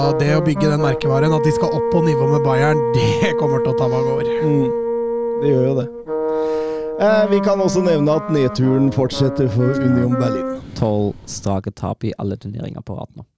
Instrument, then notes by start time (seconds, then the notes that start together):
bassoon
0.00 D#3
0.24 F3
0.54 G3
0.75 D#3
1.00 A#3
6.05 D#3
7.06 G3
8.09 G#3
8.59 G#2
9.11 C#3
9.56 C#4
10.10 C4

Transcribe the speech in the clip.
det å bygge den merkevaren, at de skal opp på nivå med Bayern, det kommer til å ta mange år. Mm, det gjør jo det. Eh, vi kan også nevne at nedturen fortsetter for Union Berlin. Tolv strake tap i alle turneringer på rad nå.